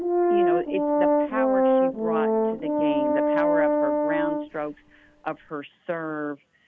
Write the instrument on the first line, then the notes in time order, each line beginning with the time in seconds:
horn
0.00 F4
0.66 D4
1.29 C4
1.93 A3
2.58 D4